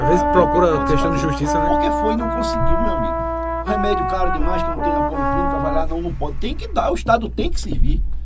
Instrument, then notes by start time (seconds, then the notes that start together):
trombone
0.00 D4
0.67 C#4
1.44 D4
2.18 E4
3.66 F#4
4.40 E4
4.79 D4
5.12 C#4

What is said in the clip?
Às vezes procura questão de justiça, né? Porque foi e não conseguiu, meu amigo. remédio caro demais que não tem na policlínica, vai lá, não, não pode. Tem que dar, o Estado tem que servir.